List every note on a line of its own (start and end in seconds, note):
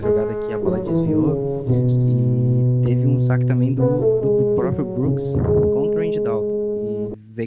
0.01 0.64 G#3
0.64 0.85 F#3
0.85 1.06 E3
1.06 1.24 D#3
1.24 1.66 C#3
1.67 3.77 B2
3.79 4.00 B3
4.00 4.21 A3
4.21 4.60 G#3
4.60 5.02 F#3
5.04 5.42 C#3
5.42 7.10 G#3